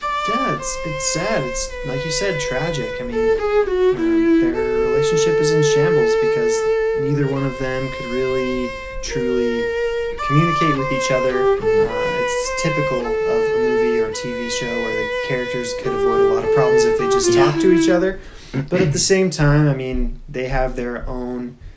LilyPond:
\new Staff \with { instrumentName = "viola" } { \time 4/4 \tempo 4 = 106 d''4 c''2 b'4~ | b'4. a'8 gis'8 fis'8 e'4 | a'1~ | a'8. ais'16 c''2. |
ais'2 d''4 c''4 | g'8 a'8 b'4 c''4 a'4~ | a'4 b'2. | g'4 a'4 g'8 f'8 e'4 | }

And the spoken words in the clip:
Yeah, it's it's sad. It's like you said, tragic. I mean, um, their relationship is in shambles because neither one of them could really truly communicate with each other. Mhm. Uh, it's typical of a movie or a TV show where the characters could avoid a lot of problems if they just Yeah. talk to each other. But at the same time, I mean, they have their own